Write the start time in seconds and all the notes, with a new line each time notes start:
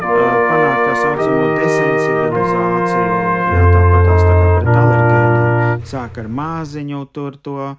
0.00 A#3 F4 A#4 D5
1.15 D#3 G4 D#5
2.31 F3 F4 C5
3.49 F2 A4
4.07 D#4
4.63 A#2 D4 F4 A#4